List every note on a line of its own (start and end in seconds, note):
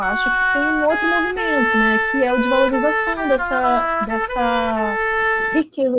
0.01 0.88 F#4
0.88 1.33 G#4
1.36 2.26 A4
2.27 2.71 B4
2.71 3.16 A4
3.16 3.38 G4
3.38 3.60 F4
3.62 4.07 E4
4.08 4.28 A4
4.28 4.73 B4
4.75 5.62 A4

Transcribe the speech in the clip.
acho que tem um outro movimento, né, que é o de valorização dessa, dessa riqueza